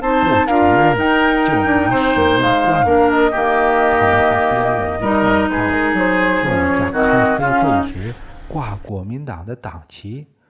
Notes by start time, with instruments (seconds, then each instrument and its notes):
0.00 bassoon C4, clarinet D#4, oboe C5, flute A5
0.46 bassoon D4, clarinet F4, oboe A#4, flute F5
0.95 clarinet D#4, bassoon D#4, flute G5
1.65 bassoon D4
1.90 bassoon C4, oboe C5
2.15 bassoon A#3
2.40 bassoon G#3, flute F5
2.84 bassoon A#3, clarinet D4, oboe A#4
3.10 flute D#5
3.31 bassoon D#3, clarinet A#3, oboe G4
5.01 bassoon G3, clarinet D#4, oboe A#4
5.48 bassoon G#3, oboe G#4, flute B4
5.71 flute A#4
5.93 bassoon F#3, flute C5
6.42 bassoon F3, clarinet C#4, flute C#5
6.91 bassoon D#3, clarinet C4, oboe F#4, flute D#5
7.38 bassoon C#3, clarinet C#4, oboe F4, flute F5
7.63 oboe D#4